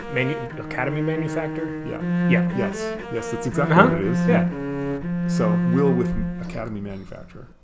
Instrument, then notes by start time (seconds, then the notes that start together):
cello
0.00 A#3
0.50 D#3
2.00 F3
2.51 G3
2.72 A3
3.02 A#3
3.52 E3
4.02 F3
4.50 C#3
5.02 F3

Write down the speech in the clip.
manu- Academy Manufactor. Yeah. yeah. Yes. Yes, that's exactly Uh-huh. what it is. Yeah. So will with Academy Manufactor.